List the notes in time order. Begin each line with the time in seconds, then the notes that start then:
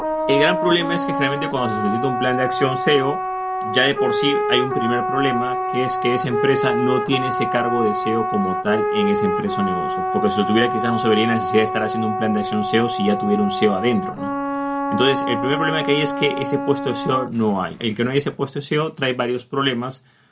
0.00 D#4
0.78 C#4
1.55 F#4
3.95 G#4
4.70 F#4
6.28 G#4
7.11 F#4
8.65 G#4
9.46 F#4
14.16 C#4